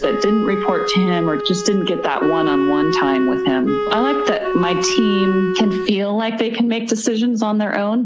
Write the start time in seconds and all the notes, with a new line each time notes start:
0.01 G#4
2.18 F#4
3.64 G#4
4.41 F#4